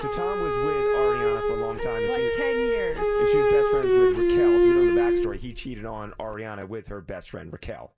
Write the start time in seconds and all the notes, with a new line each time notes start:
0.00 G#4
1.78 A#4
2.97 G#4
3.83 F#4
4.16 F4